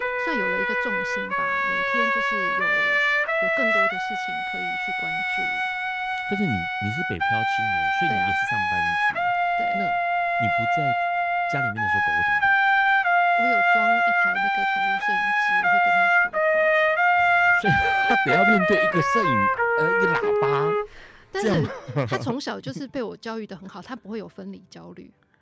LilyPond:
\new Staff \with { instrumentName = "trumpet" } { \time 4/4 \tempo 4 = 92 b'2 cis''2 | d''4 e''4 fis''2~ | fis''2. g''4~ | g''4 gis''4 f''2~ |
f''2 gis''4 g''4 | f''2 g''4 gis''4 | f''4 dis''4 f''4 g''4 | f''8 dis''8 cis''8 c''8 ais'4 gis'4 | }